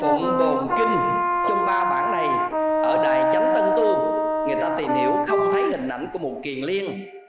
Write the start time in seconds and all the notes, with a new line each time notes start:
0.00 D4
0.20 C4
0.69 F4
2.50 D#4
4.86 D4
5.27 G4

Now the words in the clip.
phụng bồn kinh. Trong ba bản này, ở đại chánh tân tu, người ta tìm hiểu không thấy hình ảnh của một kiền liên